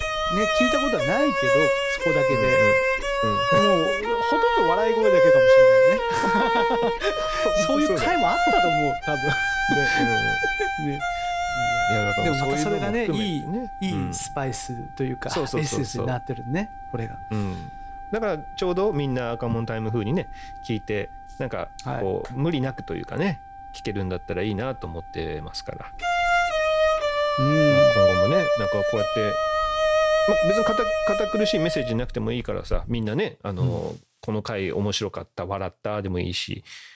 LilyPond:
\new Staff \with { instrumentName = "violin" } { \time 4/4 \tempo 4 = 60 dis''4 cis''4 c''4 cis''4 | ais'4 c''4 ais'4 dis''4 | f''4 g''2 f''4~ | f''4 g''2.~ |
g''1~ | g''1~ | g''2 f''8 dis''8 d''4~ | d''4 dis''2. | }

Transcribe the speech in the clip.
ね、聞いたことはないけど、そこだけで。うんうん。もう、ほとんど笑い声だけかもしれないよね。そういう回もあったと思う、多分。うんね。うんね。いやいやでもまたそれがね、いういいいうんいスパイスというか、エッセンスになってるね、これが。うん。だからちょうどみんな赤モンタイム風にね、聞いて、なんかこう、無理なくというかね、聞けるんだったらいいなと思ってますから。うん。まあ、今後もね、なんかこうやって、まあ、別に堅堅苦しいメッセージなくてもいいからさ、みんなね、あの、この回面白かった、笑ったでもいいし、